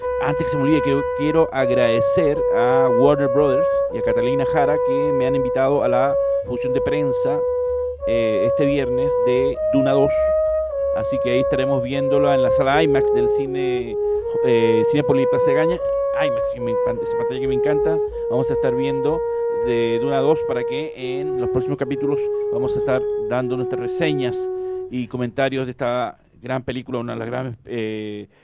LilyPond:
\new Staff \with { instrumentName = "horn" } { \time 4/4 \tempo 4 = 77 b'2 cis''4 b'4 | cis''4 b'2~ b'16 cis''8.~ | cis''16 b'2 cis''4 b'8.~ | b'16 dis''4. cis''4. c''8.~ |
c''16 gis'4 fis'8 gis'8 ais'4 b'8.~ | b'16 cis''4 b'8 ais'8 gis'4 ais'8.~ | ais'2. fis'4 | gis'2 fis'2 | }